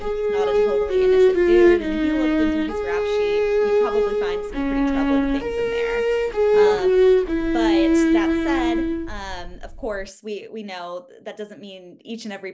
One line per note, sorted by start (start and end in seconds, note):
0.00 0.89 G#4
0.89 1.34 F#4
1.34 1.80 F4
1.80 2.69 D#4
2.69 4.50 G#4
4.54 5.40 C#4
5.40 6.31 A#4
6.32 6.78 G#4
6.79 7.24 F#4
7.27 9.09 E4